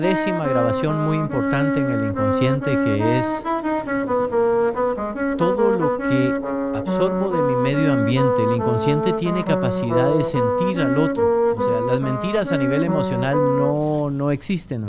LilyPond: \new Staff \with { instrumentName = "bassoon" } { \time 4/4 \tempo 4 = 140 dis'4 c'4 gis4 cis'4~ | cis'4 c'4 cis'4 dis'4 | e'8 dis'8 cis'8 b8 ais4 b8 gis8 | cis'8 b8 ais8 b8 cis'4 cis4 |
fis4 b4 cis'4 b4 | a4. gis8 fis4 e4 | b4 cis'4 ais4 b4 | gis4 cis'4 fis4 b4 | }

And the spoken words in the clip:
décima grabación muy importante en el inconsciente que es todo lo que absorbo de mi medio ambiente. El inconsciente tiene capacidad de sentir al otro. O sea, las mentiras a nivel emocional no, no existen,